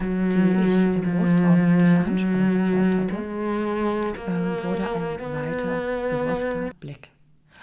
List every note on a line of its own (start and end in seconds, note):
0.00 1.03 F#3
1.04 2.05 F3
2.05 3.08 F#3
3.11 4.14 G#3
4.16 5.19 A#3
5.19 6.71 B3